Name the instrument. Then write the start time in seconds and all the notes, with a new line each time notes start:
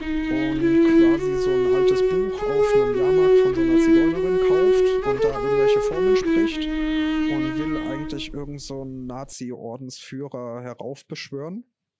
viola
0.00 D#4
0.60 E4
1.18 F#4
2.38 G#4
2.93 F#4
3.55 E4
4.14 F#4
5.02 G#4
5.17 A4
5.32 G#4
5.93 F#4
6.23 E4
6.51 D#4